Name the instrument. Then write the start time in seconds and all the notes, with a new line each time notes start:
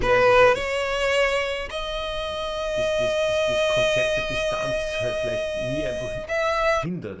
violin
0.02 B4
0.55 C#5
1.70 D#5
6.28 E5